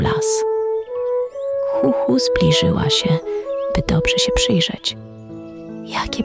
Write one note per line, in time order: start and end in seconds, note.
0.00 0.85 A4
0.87 1.29 B4
1.32 2.13 C#5
2.13 2.77 B4
2.79 3.00 A4
3.00 3.21 B4
3.22 3.42 G#4
3.42 3.85 C#5
3.86 4.71 B4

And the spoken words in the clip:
las. Huhu zbliżyła się, by dobrze się przyjrzeć. Jakie